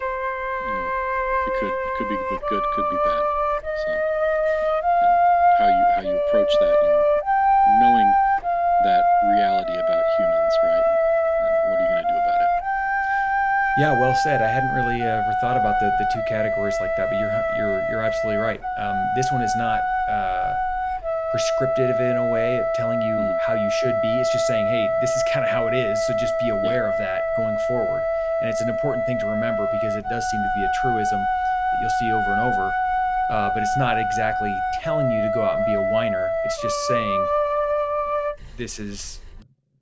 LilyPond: \new Staff \with { instrumentName = "flute" } { \time 4/4 \tempo 4 = 50 c''2 d''4 dis''4 | f''4 d''4 g''4 f''4 | e''2 f''8 g''4.~ | g''8 fis''4 e''2 fis''8~ |
fis''4. e''2~ e''8~ | e''1~ | e''4 fis''2.~ | fis''4 e''4. d''4. | }